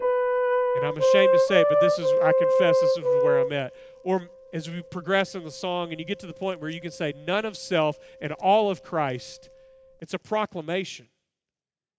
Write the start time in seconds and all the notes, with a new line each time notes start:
0.00 B4
0.99 C5
1.47 D5
2.01 C5
3.02 B4
3.51 C5